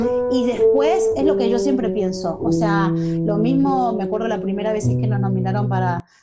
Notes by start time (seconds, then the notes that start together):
0.00 B3
0.56 A3
1.20 G3
1.80 F#3
2.42 E3
3.62 F#3
4.82 B2